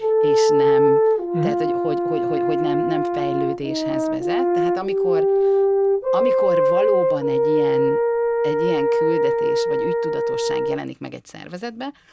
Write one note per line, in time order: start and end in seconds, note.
0.00 1.18 A4
1.18 3.58 F4
3.62 4.19 D#4
4.19 4.79 F4
4.82 6.02 G4
6.02 7.21 C5
7.21 10.80 A#4